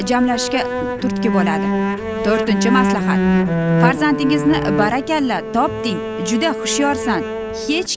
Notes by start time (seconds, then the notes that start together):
0.00 B3
1.01 G3
1.98 A3
2.48 G3
2.98 F#3
3.46 E3
3.94 D3
4.90 A3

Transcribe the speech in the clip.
jamlashga turtki bo'ladi. To'rtinchi maslahat farzandingizni barakalla topding juda hushyorsan hech